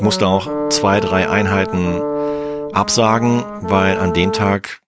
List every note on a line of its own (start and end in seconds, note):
0.00 0.43 F#3
0.43 0.89 D3
0.89 1.80 A3
1.81 2.71 D3
2.71 3.62 G#3
3.62 4.52 A3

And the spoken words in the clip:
musste auch zwei, drei Einheiten absagen, weil an dem Tag